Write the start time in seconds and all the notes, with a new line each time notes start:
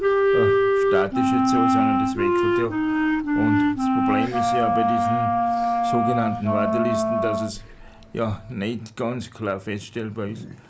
0.00 G4
1.11 C4
2.15 F4
2.68 D#4
3.23 D4
3.75 C4
4.30 A#3
6.43 A3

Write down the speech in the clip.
eine statische Zahl, sondern das wechselt ja. Und das Problem ist ja bei diesen sogenannten Wartelisten, dass es ja nicht ganz klar feststellbar ist,